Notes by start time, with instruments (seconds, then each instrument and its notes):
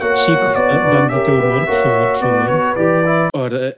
0.00 tuba A#3, trombone F#4, horn C#5, trumpet F#5
0.54 tuba B3, trumpet D5
0.80 tuba D4, horn B4
1.08 tuba C#4, trombone G4, horn A#4, trumpet E5
1.37 tuba B3, horn B4
1.66 tuba A#3, trombone F#4, horn C#5
2.20 tuba B3, horn B4, trumpet D5
2.47 trumpet C#5
2.75 tuba E3, trombone G4, trumpet D5
3.06 trombone E4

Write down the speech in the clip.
Chico, dá- dá-nos o teu amor, por favor, por favor. Ora,